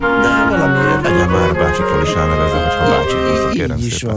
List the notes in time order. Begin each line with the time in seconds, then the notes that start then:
0.00 A#3 C#4 F4 A#4
0.28 G#3
0.51 F#3 F#4
0.74 D#4 C5
1.00 F3 F4 G#4 C#5
1.28 D#3 F#4 B4
1.51 F3 G#4 C5
1.77 F#3 A#4
2.04 G#3 C5 D#5
2.51 F5
2.81 A#3
3.02 C4 G4 D#5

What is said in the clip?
De valamiért legyen már a bácsikról is elnevezve, hogyha bácsi húzza, kérem így is szépen.